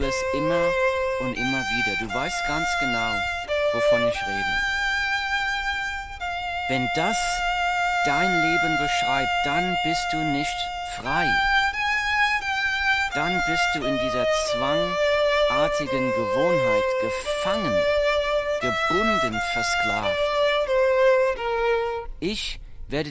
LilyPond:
\new Staff \with { instrumentName = "violin" } { \time 4/4 \tempo 4 = 87 c''2 g''4 f''4~ | f''4 d''4 g''2~ | g''4 f''2.~ | f''1 |
g''4 gis''4 g''4 f''4 | dis''4 d''2 c''4~ | c''4 d''2 e''4 | f''4 d''4 c''4 ais'4 | }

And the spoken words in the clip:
es immer und immer wieder. Du weißt ganz genau, wovon ich rede. Wenn das dein Leben beschreibt, dann bist du nicht frei. Dann bist du in dieser zwangartigen Gewohnheit gefangen, gebunden, versklavt. Ich werde